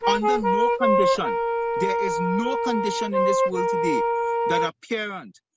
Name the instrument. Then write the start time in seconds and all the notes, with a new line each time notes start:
saxophone
0.01 A#4
0.19 G#4
0.41 A#4
0.78 C5
1.22 A#4
3.11 C5
3.51 A#4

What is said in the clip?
Under no condition, there is no condition in this world today that a parent